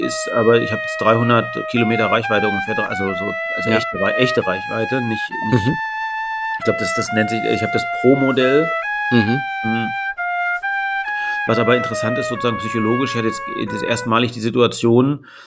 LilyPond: \new Staff \with { instrumentName = "trumpet" } { \time 4/4 \tempo 4 = 136 dis''1 | f''4 g''4 gis''8 fis''8 e''4~ | e''4 dis''4 gis''2 | a''2. e''4 |
f''2. e''4 | gis''4 g''2 f''4 | g''4 gis''4 e''4 dis''4 | cis''2. b'4 | }